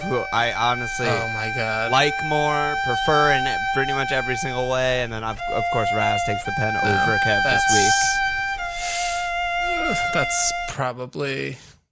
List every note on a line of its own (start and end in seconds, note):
0.00 5.36 G5
5.37 6.44 F5
6.44 8.58 G5
8.58 10.72 F5